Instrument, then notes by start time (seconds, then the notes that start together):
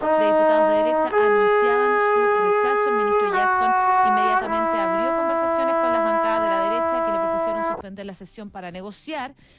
trombone
0.01 D#4
1.11 G#4
3.32 F#4
4.44 E4